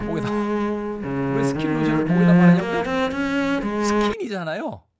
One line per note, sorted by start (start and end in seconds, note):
0.00 1.03 G#3
1.03 1.54 C#3
1.54 2.06 D#3
2.08 2.59 F3
2.59 2.85 A#3
2.85 3.11 C4
3.11 3.61 C#4
3.61 4.13 G#3